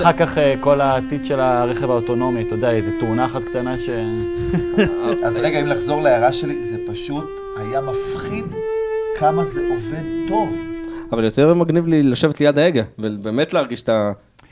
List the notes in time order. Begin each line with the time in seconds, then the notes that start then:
0.00 C4
1.34 F4
2.66 E4
3.32 F4
7.15 G4
8.52 A4
9.18 G4
9.52 F4
9.82 E4